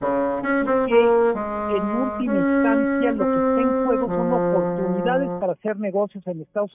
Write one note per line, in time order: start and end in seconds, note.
0.01 0.42 C#3
0.42 0.65 C#4
0.65 0.88 C4
0.90 1.33 A#3
1.33 2.24 G#3
2.25 3.15 C#4
3.17 4.06 C4
4.06 5.41 F3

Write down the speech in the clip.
y que en última instancia lo que está en juego son oportunidades para hacer negocios en Estados